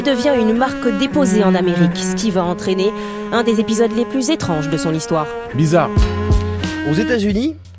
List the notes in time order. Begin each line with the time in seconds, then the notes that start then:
0.00 B3
0.56 C#4
1.11 F#3
1.64 F3
1.92 F#3
2.22 G#3
4.40 C#4
4.94 A#3
5.52 G#3
6.59 D#4